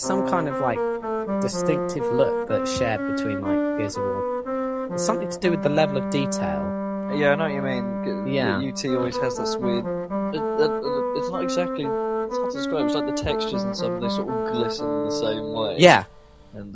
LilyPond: \new Staff \with { instrumentName = "bassoon" } { \time 4/4 \tempo 4 = 122 c4 c'8 ais8 a8 g8 f4 | ais4 c'4 cis'4 d'4 | b4 c'4 f4 g4~ | g1~ |
g2 c'8 b8 a8 g8 | f8 g8 a4 b4 c'4 | a4 b8 cis'8 d'4 a8 g8 | f8 g8 a4 d2 | }